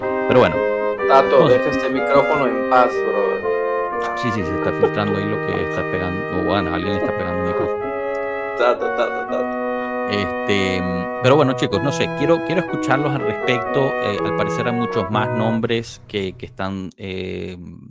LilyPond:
<<
  \new Staff \with { instrumentName = "trumpet" } { \time 4/4 \tempo 4 = 123 c''2 d''4 dis''4 | f''4 dis''2. | d''4 dis''2.~ | dis''1 |
e''2 fis''4 dis''4~ | dis''1 | gis''2 fis''4 e''4 | dis''4 cis''2 b'4 | }
  \new Staff \with { instrumentName = "horn" } { \time 4/4 g'4 c''4 b'4 c''4 | d''4 c''4 ais'4 c''4 | ais'1~ | ais'2 c''2 |
cis''2. b'4~ | b'1~ | b'2.~ b'8 cis''8~ | cis''8 b'4. ais'4 fis'4 | }
  \new Staff \with { instrumentName = "trombone" } { \time 4/4 dis'2 g'2 | gis'4 g'2 f'4~ | f'4 g'2.~ | g'2 gis'2~ |
gis'2 fis'2~ | fis'1 | e'2 fis'4 gis'8 fis'8~ | fis'4 gis'4 fis'8 e'8 dis'4 | }
  \new Staff \with { instrumentName = "tuba" } { \time 4/4 c'4 gis4 g4 c'4 | b4 c'4 g4 a4 | ais4 dis2.~ | dis4 dis'4 gis2 |
cis'2 ais4 b4~ | b2. b,4 | e4 e'4 dis'4 gis8 ais8 | b4 e4 fis4 b,4 | }
>>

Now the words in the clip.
Pero bueno. Tato, deja este micrófono en paz, brother. Sí, sí, se está filtrando ahí lo que está pegando. O bueno, alguien le está pegando un micrófono. Tato, tato, tato. Este, pero bueno, chicos, no sé, quiero, quiero escucharlos al respecto. Eh, al parecer hay muchos más nombres que, que están, eh,